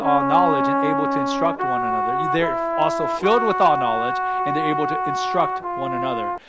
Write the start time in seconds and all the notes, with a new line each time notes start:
0.00 C#4
1.58 F#4
2.41 E4
3.23 F#4
5.62 F4